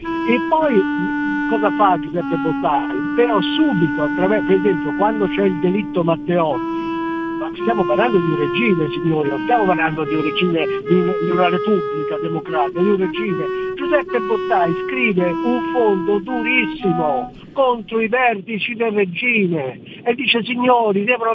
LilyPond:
\new Staff \with { instrumentName = "clarinet" } { \time 4/4 \tempo 4 = 111 e'4 d'2. | cis'4 d'2.~ | d'1 | e'2 f'2~ |
f'4 dis'4. gis'4 g'8 | gis'2. fis'8 f'8 | dis'16 f'16 fis'4 f'8 fis'2 | e'2 dis'4 b4 | }